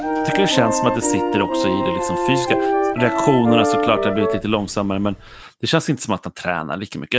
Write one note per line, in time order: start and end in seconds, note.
0.00 0.24 D#4
0.00 0.98 D#4
0.00 0.50 A#4
0.00 0.49 G5
0.29 0.51 D4
0.49 0.99 C4
0.49 0.98 C5
0.49 0.98 A5
0.98 1.48 D4
0.98 1.47 F4
0.98 1.47 A#4
0.98 1.98 A#5
1.47 1.97 C4
1.47 1.97 E4
1.47 2.69 C5
1.97 2.46 F4
1.97 2.46 A5
2.46 2.95 E4
2.46 2.95 G4
2.46 2.95 G5
2.70 2.93 D5
2.93 3.43 C#4
2.93 3.43 E4
2.93 3.42 E5
2.93 3.43 A5
3.43 3.91 D4
3.43 3.91 A4
3.43 4.16 D5
3.43 3.92 F5
3.91 4.14 G3
3.91 4.16 A#4
3.91 4.42 E5
4.14 4.39 A3
4.14 4.41 A4
4.14 4.42 C#5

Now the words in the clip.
tycker det känns som att det sitter också i det liksom fysiska. Reaktionerna såklart har blivit lite långsammare, men det känns inte som att han tränar lika mycket.